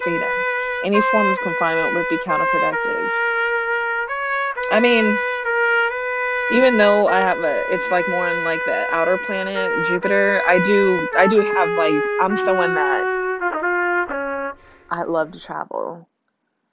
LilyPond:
\new Staff \with { instrumentName = "trumpet" } { \time 4/4 \tempo 4 = 132 b'2 c''4 b'4~ | b'4 c''4 ais'2~ | ais'4 cis''4 b'2 | ais'4 b'2~ b'8 ais'8 |
b'1~ | b'4 ais'4 b'2~ | b'8 a'8 gis'2 fis'4~ | fis'4. f'16 dis'16 f'4 cis'4 | }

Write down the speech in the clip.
freedom. Any form of confinement would be counterproductive. I mean, even though I have a, it's like more in like the outer planet, Jupiter. I do, I do have like, I'm someone that I love to travel.